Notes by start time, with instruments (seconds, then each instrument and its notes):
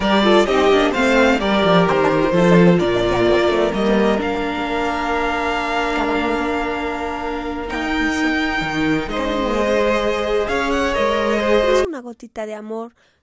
0.00 cello G3, viola G4, violin A#4 D5
0.23 viola F4, violin A4
0.45 cello C4, viola D#4, violin G4 D#5
0.71 cello A#3, viola D4
0.91 cello A3, viola C4, violin C5 F5
1.39 cello G3, viola G4, violin A#4 D5
1.64 cello F3
1.88 cello D#3, violin C5
2.32 cello F3, viola F4, violin A4
2.78 cello A#2, violin A#4 D5
3.26 cello A#3
3.48 cello A3
3.71 cello G3, viola A#3, violin D#5
4.17 cello A#3, viola D4, violin F5
7.68 viola D#4, cello D#4, violin G5
8.61 cello D#3
9.07 cello G#3, violin C5 D#5
9.54 viola G#4
10.47 cello C#4, violin C#5 F5
10.70 violin F#5
10.94 cello G#3, viola A#4, violin D#5
11.39 viola G#4, violin C5
11.63 viola F#4